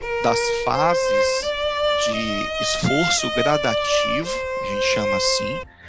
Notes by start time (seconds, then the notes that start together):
0.01 A#4
0.73 C5
1.42 D5
2.12 D#5
2.84 F5
3.18 D#5
3.51 D5
4.24 C5